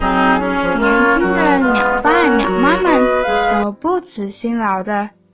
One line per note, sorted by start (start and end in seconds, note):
0.00 0.61 F#3
0.00 0.40 C4
0.00 0.39 D#4
0.00 0.82 G#4
0.39 0.79 C#4
0.39 1.62 C#4
0.62 0.77 F3
0.77 1.17 A#3
0.77 1.20 F4
0.77 1.19 C#5
1.19 1.63 F#3
1.19 1.60 F#4
1.19 1.60 A#4
1.60 2.02 G#3
1.60 2.04 B3
1.60 2.00 F4
1.60 2.02 B4
2.02 2.43 A#3
2.02 2.23 A#3
2.02 2.42 F#4
2.02 2.84 C#5
2.23 2.43 C#4
2.42 2.83 F#3
2.42 3.24 F#4
2.42 2.83 A#4
2.83 3.24 B3
2.83 3.64 B4
2.83 3.22 D#5
3.22 3.64 G#3
3.22 3.64 G#4
3.22 3.63 F5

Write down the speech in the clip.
年轻的鸟爸鸟妈们都不辞辛劳的，